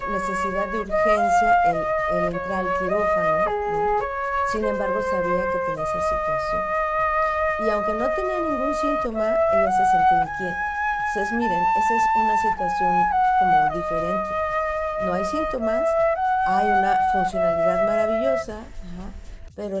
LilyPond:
\new Staff \with { instrumentName = "flute" } { \time 4/4 \tempo 4 = 104 cis''4. dis''8 f''4 dis''4 | cis''4 dis''4 gis'4 cis''4 | c''2 dis''2~ | dis''2.~ dis''8. e''16~ |
e''8. fis''4 gis''2 a''16~ | a''4.~ a''16 gis''4 fis''4 dis''16~ | dis''2. e''4 | fis''2 e''2 | }